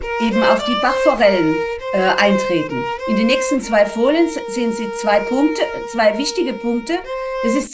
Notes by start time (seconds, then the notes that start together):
0.02 A#4
0.31 C5
0.58 D5
0.87 C5
1.18 A#4
1.79 C5
2.68 A#4
2.98 C5
3.62 A#4
7.04 C5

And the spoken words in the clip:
eben auf die Bachforellen äh, eintreten. In den nächsten zwei Folien sehen Sie zwei Punkte, zwei wichtige Punkte. Das ist